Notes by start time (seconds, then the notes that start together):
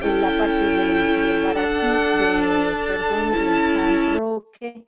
0.00 C#4 E4 A4 G5
1.53 D4 F#5
2.42 A5
3.32 C#4 E4